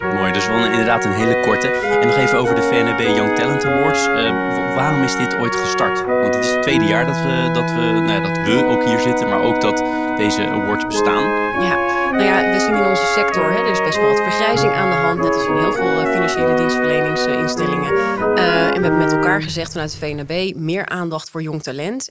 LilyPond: <<
  \new Staff \with { instrumentName = "trumpet" } { \time 4/4 \tempo 4 = 99 cis''2 dis''4 f''4 | fis''2 f''4 fis''4~ | fis''4 cis''4 dis''4 gis''4~ | gis''2 fis''2~ |
fis''2 gis''2 | fis''4 f''4 dis''2 | f''4 cis''4 fis''8 e''8 dis''4~ | dis''4 cis''4 b'4 ais'4 | }
  \new Staff \with { instrumentName = "trumpet" } { \time 4/4 ais'2 b'2 | ais'4 gis'2 ais'4~ | ais'2 b'2~ | b'1~ |
b'2 c''4 cis''4 | dis''4 cis''2 c''4 | cis''4 gis'4 fis'2~ | fis'4 gis'8 ais'8 dis'8 f'8 g'4 | }
  \new Staff \with { instrumentName = "saxophone" } { \time 4/4 fis'2. gis'4 | cis'4 dis'4 cis'2~ | cis'4 fis'2 e'4~ | e'2 dis'2~ |
dis'2. f'4 | gis'2 ais'4 gis'4~ | gis'4 e'8 dis'8 cis'4 b4~ | b4. ais8 b8 cis'8 dis'4 | }
  \new Staff \with { instrumentName = "tuba" } { \time 4/4 fis2 b4 gis4 | ais4 b4 cis'4 fis4~ | fis2 b4 e4~ | e2 b2~ |
b2 gis4 cis'4 | c'4 cis'4 fis4 gis4 | cis4 cis'8 b8 ais4 b4~ | b4 f8 g8 gis4 dis4 | }
>>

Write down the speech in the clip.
Mooi, dus wel inderdaad een hele korte. En nog even over de VNB Young Talent Awards. Uh, waarom is dit ooit gestart? Want het is het tweede jaar dat we, dat, we, nou ja, dat we ook hier zitten, maar ook dat deze awards bestaan. Ja, nou ja, we zien in onze sector, hè, er is best wel wat vergrijzing aan de hand, net als in heel veel uh, financiële dienstverleningsinstellingen. Uh, en we hebben met elkaar gezegd vanuit de VNB meer aandacht voor jong talent